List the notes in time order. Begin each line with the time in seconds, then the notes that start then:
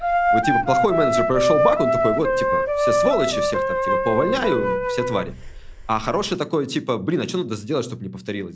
0.00 F5
0.42 G5
0.65 F5
0.88 E5
1.33 D5
1.76 E5
2.23 C5
2.66 D5
3.10 E5
3.32 D5
3.52 C5
4.41 B4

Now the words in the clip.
Вот, типа, плохой менеджер прошел баг, он такой, вот, типа, все сволочи, всех там, типа, поувольняю, все твари. А хороший такой, типа, блин, а что надо сделать, чтобы не повторилось?